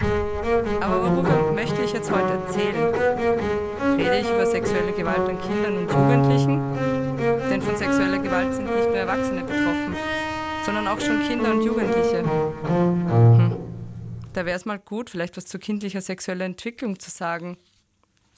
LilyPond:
\new Staff \with { instrumentName = "double bass" } { \time 4/4 \tempo 4 = 142 gis4 ais8 gis8 fis8 f8 dis4 | gis4 fis4 gis8 ais8 b8 ais8 | gis4 cis'8 b8 ais4 gis4 | fis4 gis4 cis2 |
c'4 ais8 c'8 gis8 cis'4 c'8~ | c'8 ais4 c'4 d'4 dis'8~ | dis'2 d'4 a4 | ais4 dis4 f4 ais,4 | }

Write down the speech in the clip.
Aber worüber möchte ich jetzt heute erzählen? Rede ich über sexuelle Gewalt an Kindern und Jugendlichen? Denn von sexueller Gewalt sind nicht nur Erwachsene betroffen, sondern auch schon Kinder und Jugendliche. Hm, da wäre es mal gut, vielleicht was zu kindlicher sexueller Entwicklung zu sagen.